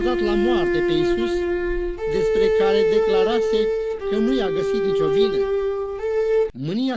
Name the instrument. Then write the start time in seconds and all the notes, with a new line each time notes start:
viola
0.00 F4
1.98 A4
4.00 G4
5.99 A4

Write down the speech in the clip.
dat la moarte pe Iisus, despre care declarase că nu i-a găsit nicio vină. Mânia